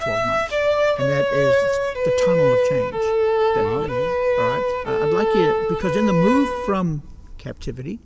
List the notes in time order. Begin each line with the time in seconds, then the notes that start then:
0.00 E5
0.51 D5
0.98 C#5
1.94 B4
2.91 A4
3.88 B4
4.84 A4
5.81 B4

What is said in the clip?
twelve months, and that is the tunnel of change. That, oh, that, yeah. All right. Uh, I'd like you because in the move from captivity